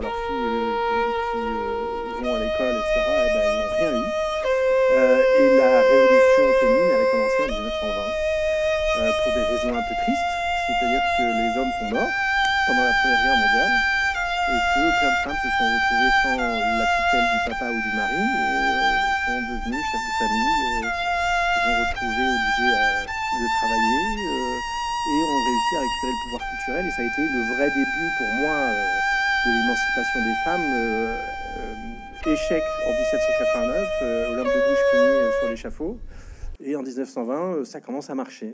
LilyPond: \new Staff \with { instrumentName = "violin" } { \time 4/4 \tempo 4 = 54 ais'2 dis''2 | c''2~ c''8. dis''4~ dis''16~ | dis''8. f''2 g''4~ g''16~ | g''8. f''4 g''4 f''4 g''16~ |
g''4.~ g''16 a''4 f''4 g''16~ | g''8. a''4 ais''2 g''16~ | g''1~ | g''4 dis''2 cis''4 | }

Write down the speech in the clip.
leurs filles qui vont à l'école, etc., et eh ben, elles n'ont rien eu. et la révolution féminine, elle a commencé en 1920 pour des raisons un peu tristes, c'est-à-dire que les hommes sont morts, pendant la Première Guerre mondiale et que plein de femmes se sont retrouvées sans la tutelle du papa ou du mari et euh, sont devenues chefs de famille, euh, se sont retrouvées obligées de travailler euh, et ont réussi à récupérer le pouvoir culturel. Et ça a été le vrai début pour moi de l'émancipation des femmes. échec en 1789, Olympe de Gouges finit sur l'échafaud. Et en 1920, euh, ça commence à marcher.